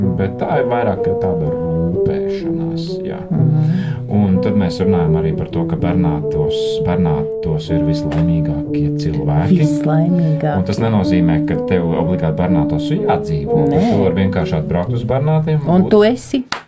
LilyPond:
\new Staff \with { instrumentName = "tuba" } { \time 4/4 \tempo 4 = 125 b,4 b4 ais4 b4 | g4 e4 fis4 b,4~ | b,4 b4 a8 g8 fis8 e8 | d4 a2. |
d'2 d2 | d'4 cis'2 d'4 | b4 cis'4 d'4 gis4 | ais4 b4 fis4 b,4 | }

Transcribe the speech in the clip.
bet tā ir vairāk kā tāda rūpēšanās. Jā. Un tad mēs runājam arī par to, ka bernātos, bernātos ir vislaimīgākie cilvēki. Vislaimīgāk. Un tas nenozīmē, ka tev obligāti bernātos ir jādzīvo. Tu vari vienkārši atbraukt uz bernātiem. Un būt- tu esi